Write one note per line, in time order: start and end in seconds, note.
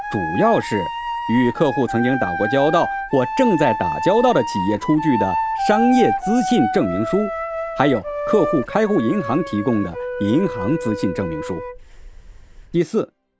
0.00 0.60 G#5
0.60 1.53 A#5
1.54 1.85 G#5
1.86 3.09 G5
3.09 4.30 A5
4.30 4.77 A#5
4.79 4.95 B5
4.97 5.57 A5
5.57 6.19 G5
6.20 6.78 F#5
6.78 8.02 E5
8.02 8.65 D5
8.68 9.91 C#5
9.92 11.78 B4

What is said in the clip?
主要是与客户曾经打过交道或正在打交道的企业出具的商业资信证明书，还有客户开户银行提供的银行资信证明书。第四，